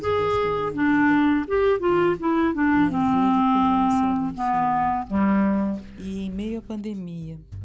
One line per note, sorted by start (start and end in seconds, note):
0.00 0.72 G#4
0.73 1.45 D4
1.47 1.79 G4
1.79 2.15 F4
2.19 2.53 E4
2.53 2.89 D4
2.89 4.34 C4
4.34 5.06 B3
5.07 5.79 G3